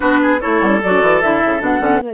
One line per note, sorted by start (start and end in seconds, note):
0.00 0.41 B3
0.00 0.39 D4
0.00 0.20 F#4
0.00 0.37 B4
0.22 0.40 G#4
0.40 0.61 A3
0.40 0.81 E4
0.40 2.02 A4
0.40 0.81 C#5
0.61 0.81 G3
0.83 1.02 F#3
0.83 1.22 F#4
0.83 1.21 D5
1.02 1.22 E3
1.21 1.42 D3
1.21 1.59 E4
1.21 1.62 E5
1.44 1.60 C#3
1.59 1.80 B2
1.59 1.79 D4
1.59 2.02 F#5
1.80 2.00 D3
1.80 2.00 C#4